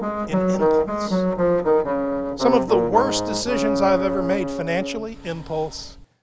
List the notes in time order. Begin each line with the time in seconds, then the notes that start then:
0.00 G#3
0.31 F#3
0.58 D#3
0.86 G#3
1.09 F#3
1.37 F3
1.64 D#3
1.83 C#3
2.39 C3
2.68 A#2
2.91 G#2
3.45 C#3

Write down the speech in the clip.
in impulse. Some of the worst decisions I've ever made financially, impulse.